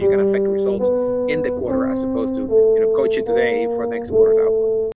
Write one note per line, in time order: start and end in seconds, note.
0.00 0.79 G3
0.79 1.61 B3
1.67 2.48 C4
2.48 3.26 A3
3.26 4.08 A#3
4.11 4.92 A3